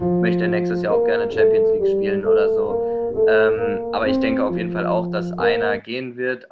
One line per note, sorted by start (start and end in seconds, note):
0.00 0.88 F3
0.89 1.34 A#3
1.36 1.79 A3
1.79 2.23 G3
2.23 2.68 A3
2.69 3.13 A#3
3.15 3.57 A3
3.57 4.02 A#3
4.04 4.48 C4
4.48 5.38 F3
5.39 5.80 A#3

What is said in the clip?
möchte er nächstes Jahr auch gerne Champions League spielen oder so. Ähm, aber ich denke auf jeden Fall auch, dass einer gehen wird.